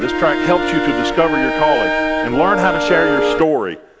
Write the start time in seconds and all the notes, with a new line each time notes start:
0.00 D#4 F4 A#4 F5
0.56 D4
1.15 D#4 G5
2.28 A#3 D4 F5
2.85 G#4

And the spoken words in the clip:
This track helps you to discover your calling and learn how to share your story,